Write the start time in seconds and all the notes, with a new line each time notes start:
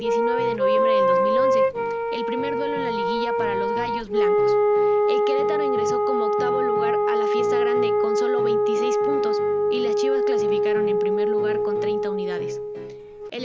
0.00 A#4
0.57 C5
1.72 A#4
4.07 G#4